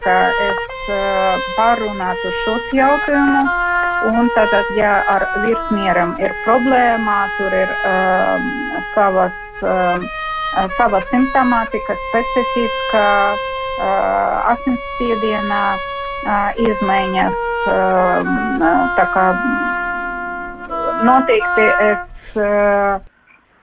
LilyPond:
\new Staff \with { instrumentName = "oboe" } { \time 4/4 \tempo 4 = 87 ais'4 c''2 ais'4 | gis'8 fis'8 f'4 ais'4 gis'8 fis'8 | e'4 gis'2.~ | gis'2 c''8 dis''4 cis''16 c''16 |
cis''4 c''2.~ | c''4 cis''2. | c''4 ais'4 gis'8 fis'8 f'4~ | f'2 e'4 f'4 | }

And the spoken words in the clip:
kā es uh, pārunātu šos jautājumus, un tātad, ja ar virsnieram ir problēma, tur ir um, savas, um, sava simptomātika, specifiska uh, asinsspiediena uh, izmaiņas. Um, tā kā noteikti es uh,